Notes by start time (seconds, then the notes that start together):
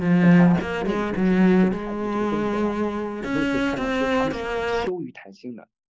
0.00 F3
0.61 A#3
0.85 G#3
1.16 F#3
1.71 G#3
3.23 C#4
3.77 C4
4.31 A#3